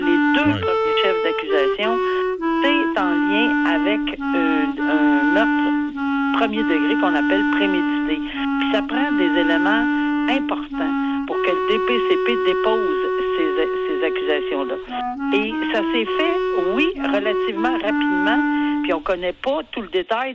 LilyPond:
\new Staff \with { instrumentName = "clarinet" } { \time 4/4 \tempo 4 = 101 d'4 a'4. g'8 fis'4 | e'4 d'2 cis'4 | d'2 cis'4 d'4~ | d'2 cis'4 d'4~ |
d'2 cis'4 fis'4~ | fis'1~ | fis'4 b8 cis'8 dis'8 e'8 fis'4~ | fis'8 cis'8 fis'8 e'8 d'2 | }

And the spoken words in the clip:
les deux Ouais. premiers chefs d'accusation, c'est en lien avec un meurtre premier degré qu'on appelle prémédité. Puis ça prend des éléments importants pour que le DPCP dépose ces, ces accusations-là. Et ça s'est fait, oui, relativement rapidement, puis on connaît pas tout le détail